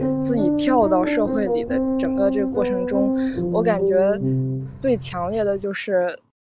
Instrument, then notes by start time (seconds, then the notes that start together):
tuba
0.00 C4
0.36 D4
0.81 D#4
1.04 D4
1.26 C4
1.45 A#3
1.69 C4
2.54 B3
2.92 C4
3.36 F3
3.78 G3
4.20 C3